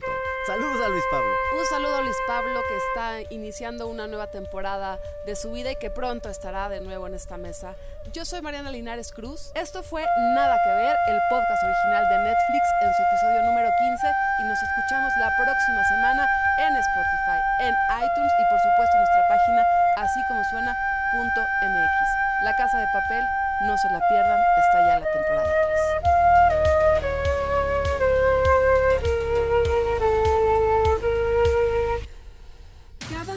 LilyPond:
\new Staff \with { instrumentName = "flute" } { \time 4/4 \tempo 4 = 60 c''2. d''4~ | d''1~ | d''2 f''2~ | f''2 g''2~ |
g''2 f''2 | g''1 | f''4 dis''4 f''8 dis''8 cis''4 | c''4 ais'4 a'4 ais'4 | }